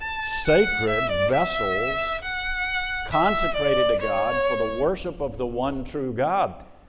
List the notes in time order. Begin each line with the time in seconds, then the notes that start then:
0.00 A5
0.44 F#5
0.87 E5
1.09 D5
1.33 E5
2.21 F#5
3.11 E5
3.53 D5
4.00 C#5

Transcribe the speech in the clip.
sacred vessels consecrated to God for the worship of the one true God.